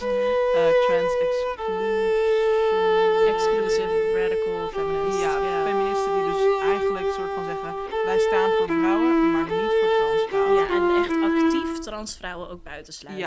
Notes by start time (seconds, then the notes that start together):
0.00 B4
1.56 A4
4.72 G4
7.91 A4
8.68 E4
9.49 A4
10.31 G4
10.69 F4
11.07 E4